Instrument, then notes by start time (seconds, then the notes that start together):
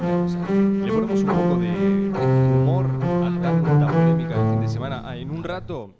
double bass
0.00 F3
0.46 G3
0.88 A3
1.07 G3
1.32 F3
1.73 G3
2.17 C3
3.02 F3
3.44 E3
3.66 D3
3.91 E3
4.33 A2